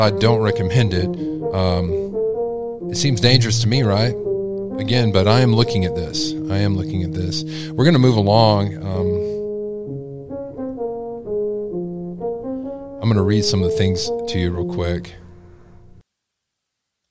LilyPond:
\new Staff \with { instrumentName = "tuba" } { \time 4/4 \tempo 4 = 128 g8 a8 ais4 f8 dis8 ais4 | g8 a8 ais4 f4 ais,4 | ais8 gis8 g4 c'8 ais8 gis4 | ais4 dis2.~ |
dis2. gis4~ | gis4 cis4 cis'8 c'8 ais4 | gis4 f4 ais8 c'8 cis'4 | gis4 a4 ais4 f4 | }